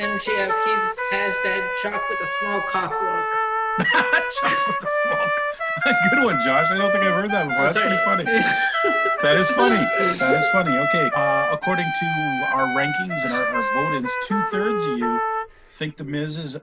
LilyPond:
\new Staff \with { instrumentName = "trumpet" } { \time 4/4 \tempo 4 = 124 cis''8 b'8 a'4 b'2 | cis''2 a'2 | b'4 cis''4 d''4. e''8 | f''4 e''4 d''4 g''8 f''8 |
e''4 g''4 e''4 d''4 | e''4 f''4 e''4 d''4 | g''2 fis''4 e''8 d''8 | c''4 b'8 a'8 gis'4 a'4 | }